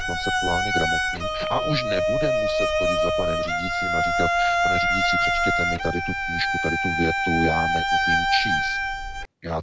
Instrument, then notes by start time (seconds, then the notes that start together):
violin
0.00 F#5
1.20 D#5
3.47 F5
5.78 G5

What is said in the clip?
konceptuálně gramotným a už nebude muset chodit za panem řídícím a říkat, pane řídící, přečtěte mi tady tu knížku, tady tu větu, já neumím číst. Já